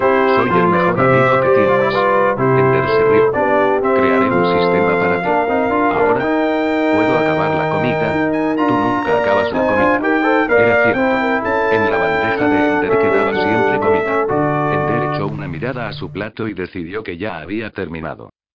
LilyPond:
<<
  \new Staff \with { instrumentName = "trumpet" } { \time 4/4 \tempo 4 = 126 c''4. d''8 e''4 d''4~ | d''4 c''2 d''4 | e''4 f''2.~ | f''4 g''2.~ |
g''4. gis''8 ais''2 | gis''4 g''4 f''4 g''4 | a''4 g''4 fis''4 e''4 | fis''4 e''4 d''2 | }
  \new Staff \with { instrumentName = "horn" } { \time 4/4 g'4 a'8 b'8 c''2 | b'4 g'4 a'4 g'4~ | g'4 a'2 ais'4~ | ais'1~ |
ais'2. d''4 | c''4 ais'8 c''8 d''4 c''8 ais'8 | a'1~ | a'1 | }
  \new Staff \with { instrumentName = "trombone" } { \time 4/4 e'4 f'4 g'4. f'16 e'16 | f'4 e'2 d'4 | c'2. d'8 dis'8 | f'8 d'8 dis'2.~ |
dis'2 f'4 ais'4 | dis'8 f'8 g'8 a'8 ais'4 e'4~ | e'2 d'4 cis'4 | d'4. cis'8 fis'2 | }
  \new Staff \with { instrumentName = "tuba" } { \time 4/4 c'4 f4 c4 g4~ | g4 c4 a4 b4 | c'4 f2 ais8 c'8 | d'8 ais8 dis'2 dis4~ |
dis4 dis'4 d'4 ais4 | c'8 d'8 dis'4 ais4 c'4 | cis'2 d'4 a8 g8 | fis8 g8 a4 d2 | }
>>